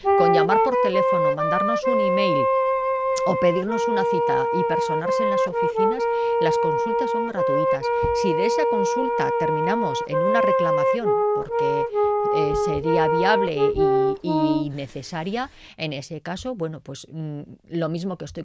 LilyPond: \new Staff \with { instrumentName = "saxophone" } { \time 4/4 \tempo 4 = 131 g'4 a'8 b'8 c''4 d''4 | c''1 | ais'2. c''4 | ais'8 a'8 ais'2. |
c''4 ais'2.~ | ais'2 c''2 | gis'4 ais'4 gis'2 | ais'4. gis'8 g'4 dis'4 | }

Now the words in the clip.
Con llamar por teléfono, mandarnos un email, o pedirnos una cita y personarse en las oficinas, las consultas son gratuitas. Si de esa consulta terminamos en una reclamación porque eh, sería viable y, necesaria, en ese caso, bueno, pues mm, lo mismo que estoy